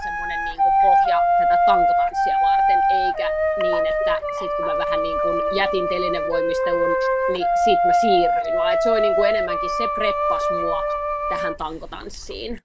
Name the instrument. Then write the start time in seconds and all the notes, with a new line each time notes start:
flute
0.00 G#5
0.57 G5
1.04 F5
2.11 G5
3.14 D#5
4.21 D5
6.31 C5
7.38 F5
8.43 E5
9.47 D5